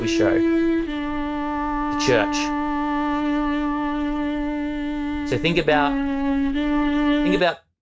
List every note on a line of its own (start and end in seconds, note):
0.00 0.87 E4
0.87 5.65 D4
5.68 6.54 C#4
6.54 7.40 D4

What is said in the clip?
we show the church. So think about think about